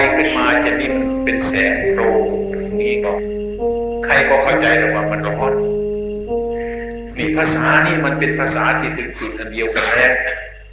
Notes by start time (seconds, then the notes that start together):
0.03 D#4
0.44 D4
0.86 C4
1.81 G3
2.69 G#3
3.58 A#3
4.47 D#3
5.38 G#3
6.27 A#3
7.18 D#3